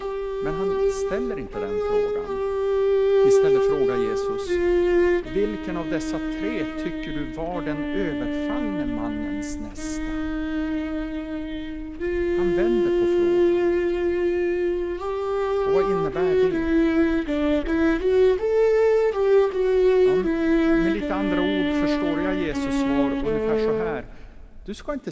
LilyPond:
\new Staff \with { instrumentName = "viola" } { \time 4/4 \tempo 4 = 80 g'2 gis'4 g'4~ | g'2 f'4 dis'4~ | dis'2 d'2~ | d'4 dis'2. |
f'1 | g'4. fis'8 e'4 d'8 e'8 | fis'8 a'4 g'8 fis'4 e'4 | d'2 cis'4 a4 | }